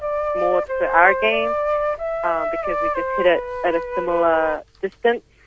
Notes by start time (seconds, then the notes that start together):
0.00 D5
0.68 C5
1.30 D5
1.97 E5
2.62 D5
2.94 C5
3.25 B4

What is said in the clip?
more to our game um, because we just hit it at a similar distance.